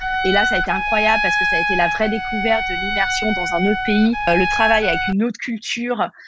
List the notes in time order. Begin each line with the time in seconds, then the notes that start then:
0.00 F#5
0.68 G#5
2.01 F#5
4.13 G#5
4.82 F#5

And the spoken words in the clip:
Et là, ça a été incroyable parce que ça a été la vraie découverte de l'immersion dans un autre pays, euh, le travail avec une autre culture